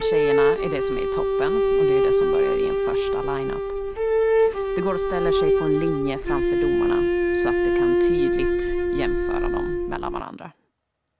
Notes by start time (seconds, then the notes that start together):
0.00 A4
0.55 G4
3.95 A4
4.53 G4
6.24 F4